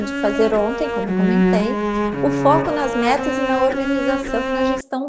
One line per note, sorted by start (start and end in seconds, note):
0.00 0.53 C#4
0.56 1.07 A#3
1.07 1.60 F#3
1.60 2.13 G#3
2.13 2.65 C#3
2.65 3.17 A#3
3.17 3.70 C4
3.72 4.25 C#4
4.27 4.80 C4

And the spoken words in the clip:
de fazer ontem, como eu comentei, o foco nas metas e na organização e na gestão